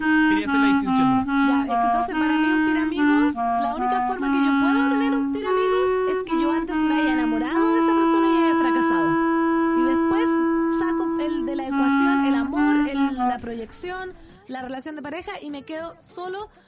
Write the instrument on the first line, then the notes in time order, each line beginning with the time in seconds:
clarinet
0.00 D#4
0.44 C#4
0.83 C4
1.25 C#4
1.66 A#3
2.10 D#4
2.94 D4
3.33 A#3
3.75 B3
4.17 C#4
5.41 F#4
6.25 E4
6.67 D#4
7.49 E4
11.66 C#4
12.51 D4
12.89 C#4
13.15 B3